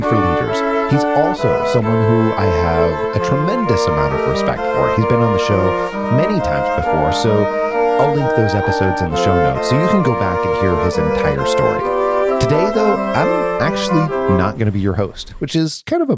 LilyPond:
<<
  \new Staff \with { instrumentName = "flute" } { \time 4/4 \tempo 4 = 132 d''4 e''4 fis''4 e''4 | c''1 | d''4 dis''4 f''8 dis''8 d''4~ | d''4 dis''4 f''2 |
dis''4 f''4 g''2 | f''4 dis''4 d''2~ | d''4 c''4 d''4 e''4 | f''8 e''8 d''2 c''4 | }
  \new Staff \with { instrumentName = "violin" } { \time 4/4 a'2. b'4 | a'1 | ais'2 c''4 ais'4~ | ais'2 c''4 ais'4~ |
ais'1 | a'4 c''4 ais'2 | b'4 c''4 g'2 | c''2 b'4 g'4 | }
  \new Staff \with { instrumentName = "trombone" } { \time 4/4 fis'4 e'4 d'4 b4 | e'2. f'4~ | f'4 g'4 f'2~ | f'4 dis'2 d'4 |
dis'4 d'4 dis'4 d'4 | c'4 f'2. | ais4 f'2 e'8 d'8 | c'4 a'4 g'8 f'8 e'4 | }
  \new Staff \with { instrumentName = "bassoon" } { \time 4/4 d'4 cis'4 d'4 gis4 | a2. f4 | ais4 a8 g8 a4 ais4 | f4 g4 gis4 ais8 gis8 |
g8 gis8 ais4 dis2 | f4 a4 ais4. a8 | g4 a4 b4 c'8 b8 | a8 g8 f4 g4 c4 | }
>>